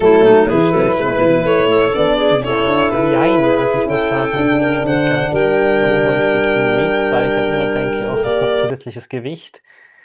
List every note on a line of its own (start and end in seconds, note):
0.00 0.48 F#3
0.00 0.46 A3
0.00 0.24 E4
0.00 0.48 A4
0.24 0.48 D#4
0.46 0.72 E3
0.46 1.91 E4
0.46 0.71 G#4
0.46 1.46 B4
0.71 0.96 F#3
0.71 0.95 A4
0.97 1.20 G#3
0.97 1.68 B4
1.20 1.44 E3
1.44 1.93 A3
1.44 1.94 C#5
1.68 2.16 A4
1.92 2.40 B3
1.92 2.40 D4
1.92 2.43 D5
2.16 2.40 G#4
2.40 2.64 C#4
2.40 4.34 E4
2.40 3.40 A4
2.40 2.90 C#5
2.67 2.91 D4
2.90 3.85 E4
2.90 3.87 B4
3.40 3.88 G#4
3.85 4.33 C#4
3.85 4.61 A4
3.85 4.85 G5
4.36 4.82 D4
4.36 8.23 D4
4.61 4.85 A#4
4.82 5.31 D3
4.82 5.32 C5
4.82 5.34 F#5
5.32 8.10 G3
5.32 8.70 A#4
5.32 8.23 G5
8.11 8.23 A3
8.23 8.70 A#3
8.23 8.70 G4
8.23 8.70 D5